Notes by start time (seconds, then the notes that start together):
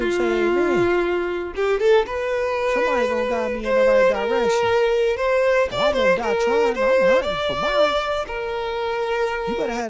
0.00 F4
1.55 G4
1.80 A4
2.06 B4
3.64 C5
4.14 A#4
5.17 C5
5.71 D5
5.93 C5
6.22 A#4
6.75 C5
7.22 D5
8.27 A#4